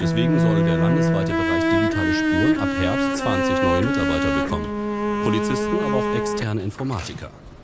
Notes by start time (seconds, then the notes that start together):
0.00 E3
1.29 E4
1.91 D#4
2.55 C#4
3.18 C4
3.83 C#4
4.48 G#3